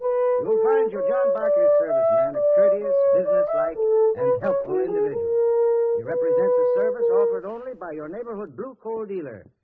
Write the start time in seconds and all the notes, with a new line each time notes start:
0.00 B4
0.45 A4
0.93 C#5
1.40 D5
1.86 E5
2.33 D5
2.81 C#5
3.25 D5
3.47 E5
3.75 A4
4.16 B4
4.41 C#5
4.67 F#4
4.87 G#4
5.12 A#4
6.05 B4
6.98 A#4